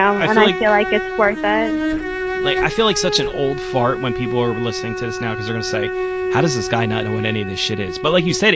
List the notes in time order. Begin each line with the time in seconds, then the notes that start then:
0.00 F#4
1.32 D#4
1.99 F#4
2.66 G#4
3.29 F#4